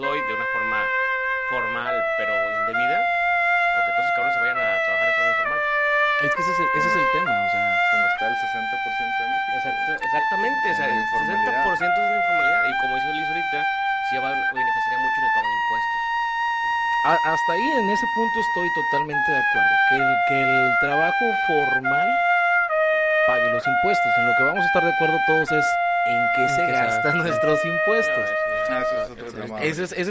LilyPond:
\new Staff \with { instrumentName = "trumpet" } { \time 4/4 \tempo 4 = 66 c''2 e''4 f''4~ | f''4 e''4 d''4 c''4 | f''4 g''2 a''4~ | a''4 f''4 g''2 |
a''4 ais''2.~ | ais''4 gis''8 g''8 f''4 g''4 | f''4 dis''4 f''4 g''4 | f''2 dis''2 | }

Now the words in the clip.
doy de una forma formal pero indebida, o que todos esos cabrones se vayan a trabajar de forma informal. Es que ese es el, ese es ¿Cómo el tema, o sea... Como está el 60% de México. Exacto, exactamente, o En sea, el informalidad. 60% es la informalidad. Y como hizo Liz ahorita, sí va beneficiaría mucho en el pago de impuestos. A- hasta ahí en ese punto estoy totalmente de acuerdo. Que el, que el trabajo formal pague los impuestos. En lo que vamos a estar de acuerdo todos es en qué se gastan gasta. nuestros impuestos. Ah, eso es otro eso tema. ese, es, ese